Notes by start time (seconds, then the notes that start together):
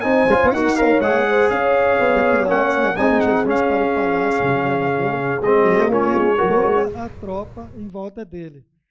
0.00 C4 D#4 C5 G#5
0.28 C#4 F4
0.51 D#4 F#4 A#4 F#5
0.76 A#4 C#5 F5
1.00 G#3 G#4 F#5
1.29 C5
1.49 C#4 C#5 F5
1.99 B3
2.46 A#3 C#4 F#5
2.96 C4 D#4 G#4 G#5
3.20 F#5
3.45 C#4 F5
4.42 C#3
5.41 G#3 C4 D#5
5.66 F#4
5.87 A#3 C#4 F4 C#5
6.14 G#3
6.36 F#3 F#4 A#4
6.63 G#3